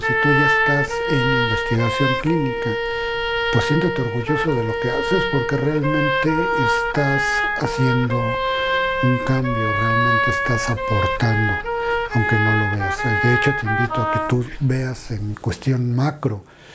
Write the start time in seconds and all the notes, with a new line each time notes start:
0.01 A4
0.88 A#4
1.78 C5
2.25 A#4
4.26 A4
4.47 A#4
5.82 C5
6.26 A#4
6.95 G#4
7.62 A#4
8.09 C5
9.42 C#5
10.76 C5
11.19 G#4
11.64 A#4
12.09 G#4
12.79 G4
12.96 G#4
13.65 G4
13.88 D#4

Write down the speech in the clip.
Si tú ya estás en investigación clínica, pues siéntete orgulloso de lo que haces porque realmente estás haciendo un cambio, realmente estás aportando, aunque no lo veas. De hecho, te invito a que tú veas en cuestión macro